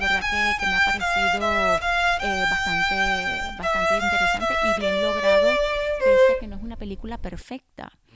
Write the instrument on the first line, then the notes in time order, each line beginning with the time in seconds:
violin
0.00 G5
0.21 G#5
0.58 G5
1.00 F5
1.40 E5
1.81 F5
2.19 G5
3.63 E5
3.99 F5
4.40 E5
4.81 D5
6.00 C5